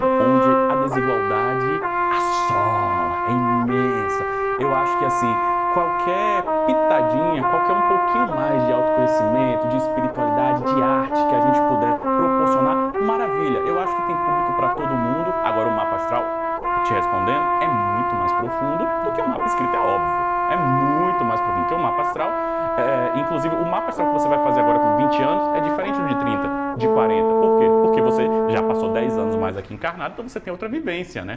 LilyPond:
\new Staff \with { instrumentName = "trombone" } { \time 4/4 \tempo 4 = 65 c'4 g'4 f'2 | g'4 f'2 dis'4 | f'4 dis'2 d'8 c'8 | d'4 c'4 g'4 f'4 |
e'2 f'2 | e'4 f'2. | e'2 d'2 | cis'4 a2. | }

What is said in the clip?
onde a desigualdade assola, é imensa. Eu acho que assim, qualquer pitadinha, qualquer um pouquinho mais de autoconhecimento, de espiritualidade, de arte que a gente puder proporcionar, maravilha. Eu acho que tem público para todo mundo. Agora o mapa astral te respondendo, é muito mais profundo do que o mapa escrito, é óbvio. É muito mais profundo que o mapa astral. É, inclusive, o mapa astral que você vai fazer agora com 20 anos é diferente do de 30, de 40. Por quê? Porque você já passou 10 anos mais aqui encarnado, então você tem outra vivência, né?